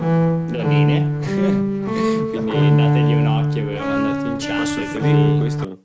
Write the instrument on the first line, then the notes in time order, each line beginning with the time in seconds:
double bass
0.00 E3
0.62 D3
1.25 G3
1.87 A3
2.53 D3
3.78 C#4
4.41 D4
5.00 D3